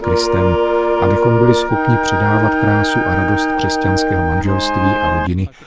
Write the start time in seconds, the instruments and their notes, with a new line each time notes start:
0.00 bassoon A#3, clarinet F4, oboe A#4, flute D5
1.68 bassoon D#4, clarinet D#4, flute G5
3.58 bassoon D#3
4.43 bassoon G#3, oboe C5, flute G#5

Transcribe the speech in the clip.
Kristem, abychom byli schopni předávat krásu a radost křesťanského manželství a rodiny